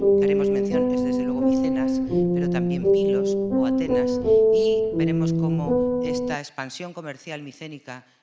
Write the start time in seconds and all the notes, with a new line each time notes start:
0.00 G3
0.71 B3
1.38 C4
2.10 F3
2.82 G3
3.50 C4
3.88 B3
4.24 A3
4.92 E3
5.67 B3